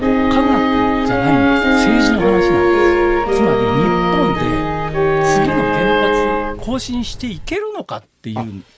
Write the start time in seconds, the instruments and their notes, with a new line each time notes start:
0.00 tuba C4, viola D#4, flute G#4, oboe D#5
1.08 tuba C#4, viola C#4, oboe F5
1.61 tuba C4, viola D#4
2.17 tuba A#3, viola F4, flute A#4, oboe C#5
2.72 tuba G#3
3.24 tuba G3, viola A#3, oboe D#5
3.82 tuba F3
4.35 tuba D#3, viola D#4, flute G#4
4.93 flute G4, oboe C#5
5.45 tuba G#3, flute G#4, oboe C5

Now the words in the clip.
科学じゃないんですよ。政治の話なんですよ。つまり日本で次の原発更新していけるのかっていう。